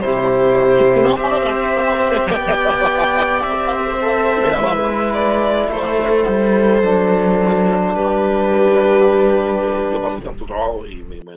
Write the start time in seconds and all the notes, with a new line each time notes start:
0.00 C3 E4 G4 C5
1.15 C4 G4 C5 E5
2.28 B3 D5 G5
3.42 C4 E5
3.71 C5
4.01 A4
4.52 G#3 E4 B4
5.13 D5
5.68 A3 A4 C5
6.27 G3
6.81 F#3 D4
7.94 G3 G4 B4